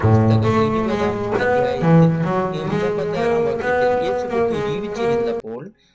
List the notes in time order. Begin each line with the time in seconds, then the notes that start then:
0.01 A2
0.43 A3
0.88 G#3
1.37 B3
1.81 E3
2.24 F#3
2.70 G#3
3.15 A#3
3.61 B3
4.29 A#3
4.52 G#3
4.95 A#3